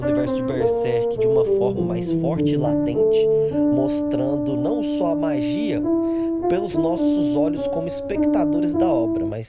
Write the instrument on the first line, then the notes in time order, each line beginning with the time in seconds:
tuba
0.01 D4
0.26 C4
0.59 A#3
1.16 A3
1.45 G3
1.77 F3
2.05 E3
2.35 D3
2.63 D4
2.94 A3
3.50 D4
5.83 E4
6.42 F4
6.74 E4
6.97 D4
7.55 C#4
8.14 D4
8.73 E4